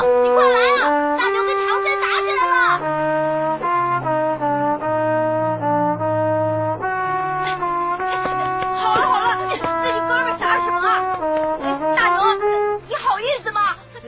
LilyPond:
\new Staff \with { instrumentName = "trombone" } { \time 4/4 \tempo 4 = 150 b2 d'4 g'4~ | g'2 f'4 dis'4~ | dis'4 f'4 dis'4 d'4 | dis'2 d'4 dis'4~ |
dis'4 fis'2 f'4 | fis'1 | e'2 f'4 fis'4 | dis'4 cis'8 dis'8 f'8 g'8 gis'4 | }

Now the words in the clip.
你快来啊！大牛跟唐三打起来了。好 了好了，自己哥们打什么啊？哎，大牛，你好意思吗？